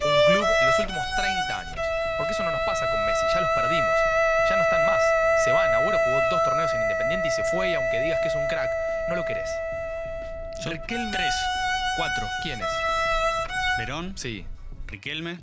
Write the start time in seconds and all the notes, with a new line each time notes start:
0.00 D5
0.41 E5
0.89 F#5
1.76 E5
10.88 F#5
12.60 E5
13.48 F#5